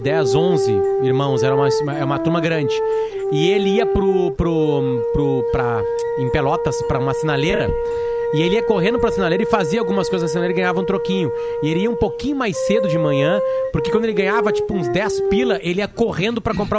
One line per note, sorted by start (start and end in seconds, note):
0.00 1.24 G4
1.24 1.86 A4
1.86 2.49 E4
2.50 3.10 A4
3.10 4.35 G4
4.38 12.51 A#4
12.52 13.74 C5
13.74 14.05 A#4
14.09 14.69 G#4
14.69 15.00 F4
15.00 15.62 G4